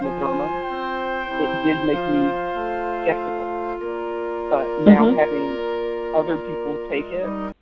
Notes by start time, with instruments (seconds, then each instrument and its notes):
0.00 bassoon F3, clarinet F4, oboe C5, flute G#5
0.62 flute G5
0.68 bassoon C4
1.26 bassoon C3, clarinet E4
1.91 bassoon F3, clarinet F4, flute F5
2.54 bassoon A3
3.79 bassoon A#3, oboe A#4, flute D5
6.89 bassoon G#3
7.18 bassoon G3, clarinet D#4, flute D#5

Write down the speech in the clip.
Moderna, it did make me skeptical. But now Mhm. having other people take it,